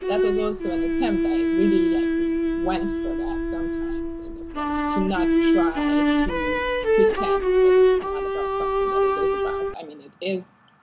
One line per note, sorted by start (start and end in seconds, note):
0.02 0.59 F#4
0.59 4.54 E4
4.54 5.11 D4
5.16 5.73 E4
5.75 6.28 D4
6.28 6.83 B4
6.83 7.12 A4
7.15 7.41 G4
7.41 7.98 F#4
8.02 9.73 G4